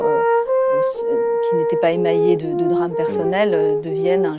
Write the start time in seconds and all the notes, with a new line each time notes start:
0.00 A#4
0.45 C5
0.94 A#4
1.92 G#4
2.42 F4
2.90 A#4
3.11 G#4
3.22 G4
3.35 G#4
3.87 G4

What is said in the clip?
euh, euh, euh, qui n'était pas émaillé de, de drames personnels euh, devienne un